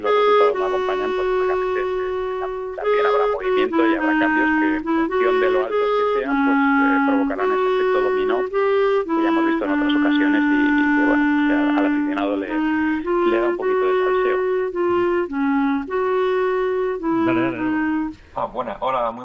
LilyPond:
\new Staff \with { instrumentName = "clarinet" } { \time 4/4 \tempo 4 = 106 gis'4 fis'2.~ | fis'4 gis'4 fis'8 e'8 dis'4~ | dis'8 e'8 fis'4 gis'4 cis'4~ | cis'4 fis'2 g'4 |
e'4 d'2.~ | d'2 dis'4 f'4 | fis'2 f'4 cis'4 | fis'2 e'4 dis'4 | }